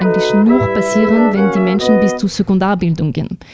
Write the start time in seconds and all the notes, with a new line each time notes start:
0.00 A3 D#4 F#4 B4
0.48 G3 E4 B4 E5
0.92 G#3
1.14 D4
1.35 A#3 C#4 F#4 F#5
1.55 E5
1.77 B3 D#5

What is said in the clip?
eigentlich nur passieren, wenn die Menschen bis zur Sekundarbildung gehen.